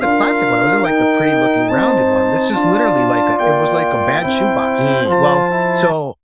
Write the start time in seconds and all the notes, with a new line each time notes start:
0.00 D4 F4 A#4 F5
0.84 D#4 G5
1.68 C4 C5 A5
2.52 D4 F4 D5
3.38 A#3 G5
4.20 C4 E4 C5
5.06 F3 F4 A5
5.50 E4